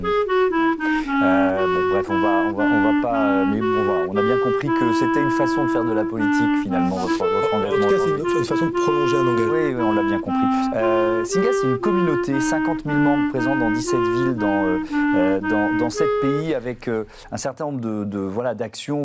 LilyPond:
\new Staff \with { instrumentName = "clarinet" } { \time 4/4 \tempo 4 = 117 gis'8 fis'8 e'8 dis'8 cis'4 fis'4 | e'4 d'4 cis'4 fis'4 | g'4 e'2. | d'4 c'8 b16 e'16 a'4 g'4 |
f'8 e'8 f'2 e'4 | c'4 f'4 g'4 f'4 | dis'4 d'4 dis'4 f'4 | dis'4 d'4 dis'4 gis'4 | }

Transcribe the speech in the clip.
Mmh. Euh, bon, bref, on va, on va, on va pas. Euh, mais bon, voilà, on a bien compris que c'était une façon de faire de la politique finalement votre, votre engagement. En tout cas, c'est une, façon de prolonger un engagement. Oui, on l'a bien compris. Euh, Singa, c'est une communauté, 50 000 membres présents dans 17 villes dans euh, dans, dans 7 pays, avec un certain nombre de, de voilà d'actions.